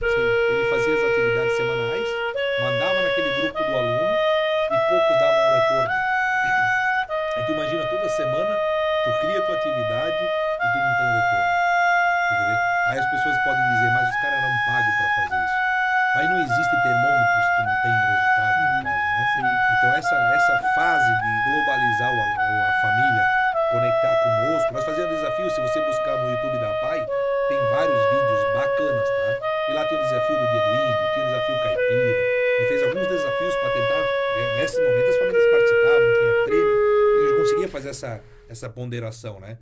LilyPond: \new Staff \with { instrumentName = "clarinet" } { \time 4/4 \tempo 4 = 51 ais'2 cis''4 dis''4 | e''4 fis''4 dis''2~ | dis''4 f''2 fis''4 | gis''4 fis''4 f''4 fis''4 |
gis''8 fis''8 f''8 fis''8 gis''4 fis''4 | e''4 dis''2 cis''4~ | cis''4 dis''2 b'4 | cis''4. b'8 ais'4 gis'4 | }